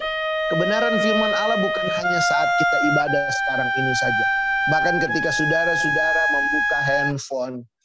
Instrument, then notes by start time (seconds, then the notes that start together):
clarinet
0.00 D#5
2.02 F5
3.05 G5
5.08 G#5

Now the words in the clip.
Kebenaran firman Allah bukan hanya saat kita ibadah sekarang ini saja. Bahkan ketika saudara-saudara membuka handphone,